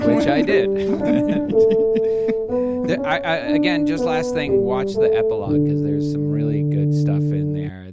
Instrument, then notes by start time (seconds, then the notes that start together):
tuba
0.00 D4
0.48 G3
1.00 D4
1.51 A3
2.48 B3
2.96 C#4
3.46 D4
3.97 B3
4.47 G3
4.95 A3
5.46 D3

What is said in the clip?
which when I they're did. The- I, I, again, just last thing, watch the epilogue because there's some really good stuff in there.